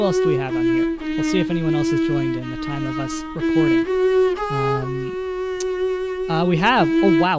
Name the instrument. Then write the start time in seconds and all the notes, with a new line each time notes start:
viola
0.00 F#4
0.49 E4
1.00 D#4
1.48 E4
2.41 D#4
3.40 E4
3.85 F#4
4.36 G#4
4.81 F#4
6.78 E4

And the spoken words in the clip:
else do we have on here? We'll see if anyone else has joined in the time of us recording. Um, uh, we have. Oh wow,